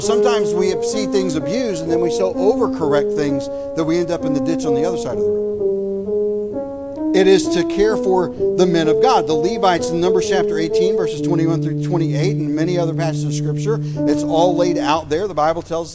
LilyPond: \new Staff \with { instrumentName = "tuba" } { \time 4/4 \tempo 4 = 129 gis4. ais8 c'4 cis'4 | ais4 c'4 gis4 cis'4~ | cis'4 c'4 ais4 gis4 | g4 gis4 cis'4 dis'4 |
e'4 b4 g4 a4 | ais4 b8 a8 gis4 a4 | d1~ | d2 d'2 | }